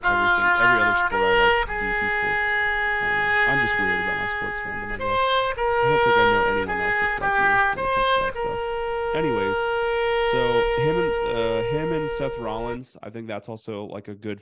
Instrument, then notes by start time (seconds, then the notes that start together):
oboe
0.03 F4
1.10 A#4
1.67 G#4
4.98 C5
5.57 A#4
6.66 G#4
7.20 G4
7.76 C5
8.34 A#4